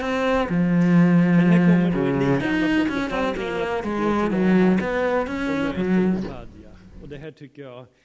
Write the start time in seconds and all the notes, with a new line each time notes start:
0.00 C4
0.49 F3
1.93 C#3
2.40 D#4
2.88 C#4
3.10 C4
3.36 A#3
3.83 G#3
4.30 F#3
4.80 B3
5.27 C#4
5.75 F#3